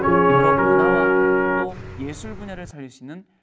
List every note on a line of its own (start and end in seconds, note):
0.00 0.29 F3
0.00 1.68 C#4
0.00 0.59 G#4
0.00 0.57 C#5
0.29 0.57 C#3
0.57 1.70 F#3
0.57 1.71 F#4
0.57 1.70 A#4